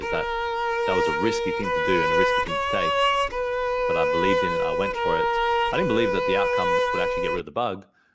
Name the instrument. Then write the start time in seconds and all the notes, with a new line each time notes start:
violin
0.01 A#4
1.63 B4
2.47 C#5
3.30 B4
4.93 A#4
5.73 B4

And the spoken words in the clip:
Is that that was a risky thing to do and a risky thing to take, but I believed in it. I went for it. I didn't believe that the outcome would actually get rid of the bug,